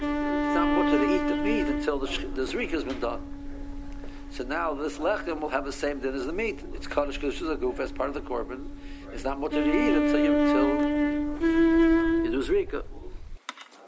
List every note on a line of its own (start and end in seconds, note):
0.00 1.86 D4
1.86 9.48 C#4
9.51 11.39 D4
11.39 12.35 E4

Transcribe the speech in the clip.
it's not mutter to eat the meat until the, the zrika has been done. So now this lechem will have the same din as the meat. It's kaddish kedusha goof as part of the korban. It's not mutter to eat until you until you do zrika.